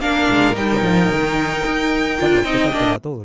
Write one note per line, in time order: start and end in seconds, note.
0.00 0.27 A#3
0.00 0.54 D4
0.00 2.44 A#4
0.00 0.55 F5
0.30 0.56 G#3
0.54 0.82 G3
0.54 2.16 D#4
0.54 2.96 G5
0.82 1.08 F3
1.08 1.62 D#3
1.65 2.19 D#4
2.18 2.43 D4
2.18 2.44 F4
2.43 2.70 C4
2.43 2.71 D#4
2.43 2.96 D#5
2.72 2.96 A#3
2.72 2.96 D4